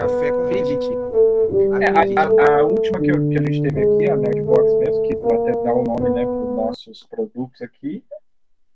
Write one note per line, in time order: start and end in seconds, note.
0.00 1.11 B3
1.11 1.49 A3
1.51 2.26 G3
2.26 2.97 A3
2.97 3.72 D3
3.75 4.46 G#3
4.46 5.21 A3
5.23 5.98 A#3
6.00 6.74 B3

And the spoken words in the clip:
café com. Acredite. É, Acredite. a, a- a última que, eu- que a gente teve aqui, a Nerdbox mesmo, que até dá o nome né, para os nossos produtos aqui,